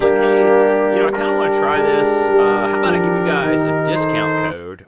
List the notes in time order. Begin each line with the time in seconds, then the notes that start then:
0.00 G3 A#3 D4 G4
1.12 D4 G4 A#4
1.74 G#3
2.28 G3
2.84 F3
3.40 D#3 D#4
3.95 A4 C5